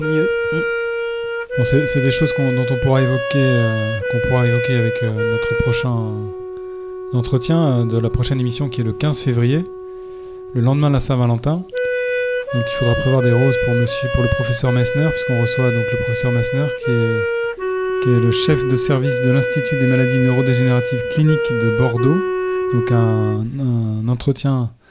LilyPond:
\new Staff \with { instrumentName = "clarinet" } { \time 4/4 \tempo 4 = 82 ais'2 b'2 | cis''4. b'4. ais'4 | fis'1~ | fis'1 |
b'4 cis''4 b'4 cis''4 | b'2. ais'4 | fis'2 b'2~ | b'4 ais'4 fis'2 | }